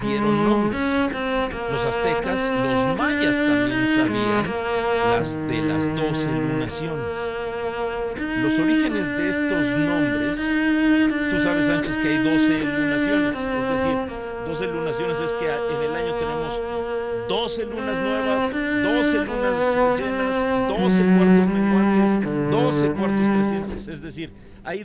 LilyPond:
\new Staff \with { instrumentName = "cello" } { \time 4/4 \tempo 4 = 81 gis4 cis'8 c'8 ais4 c'4 | d'4 dis'8 gis8 ais4 dis4~ | dis4 ais2 dis'4 | d'2 dis'4 d'4 |
dis'4 d'4 c'4 ais4~ | ais1 | c'4 d'4 b4 c'4 | fis4 g4 d4 g4 | }